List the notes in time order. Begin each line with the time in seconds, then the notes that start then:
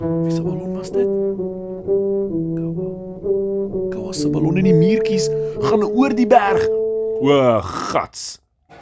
0.00 E3
0.44 F#3
0.92 G3
1.37 F#3
1.86 G3
2.29 E3
2.75 F#3
3.23 G3
3.72 F#3
4.15 D3
4.62 A3
5.55 G#3
6.45 A3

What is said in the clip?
Wie se ballon was dit? Koua se ballon en die muurtjies gaan oor die berg. O, gats.